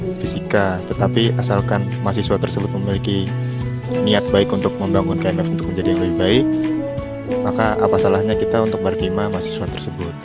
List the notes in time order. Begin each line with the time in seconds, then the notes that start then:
0.00 F#3
0.96 B2
3.87 B3
4.83 E3
5.82 E4
6.28 D#4
6.77 C#4
7.28 B3
7.73 A3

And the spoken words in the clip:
fisika, tetapi asalkan mahasiswa tersebut memiliki niat baik untuk membangun KMF untuk menjadi yang lebih baik, maka apa salahnya kita untuk berterima mahasiswa tersebut.